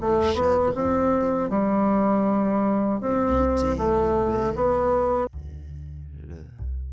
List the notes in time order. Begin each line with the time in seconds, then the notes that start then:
0.00 A3
0.34 B3
0.75 C4
1.49 G3
3.01 C4
3.77 A3
4.55 B3